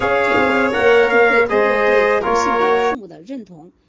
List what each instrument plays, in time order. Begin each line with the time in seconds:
0.00 tuba C#4, trombone G#4, violin C#5, trumpet F5
0.37 tuba C4
0.72 tuba A#3, trombone A#4, trumpet F#5
1.09 trumpet F5
1.49 tuba G#3, trombone G#4, violin C5, trumpet D#5
2.20 tuba A#3, trombone F4, violin A#4, trumpet C#5
2.59 trombone F#4